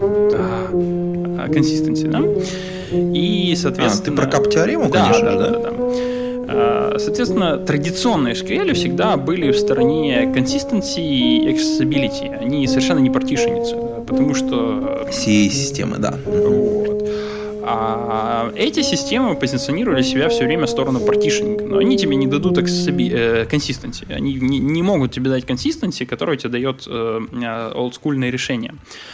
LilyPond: \new Staff \with { instrumentName = "tuba" } { \time 4/4 \tempo 4 = 83 gis8 fis8 f4 dis4 gis16 fis8. | f4 fis4 gis4 ais4 | b4 gis4 fis2 | f8 fis8 gis8 ais8 c'8 cis'4 dis'8~ |
dis'8 cis'4 c'4 ais4 c'8~ | c'8 cis'4 cis4 gis4.~ | gis2 cis'4. c'8 | ais4 gis4 g4 f4 | }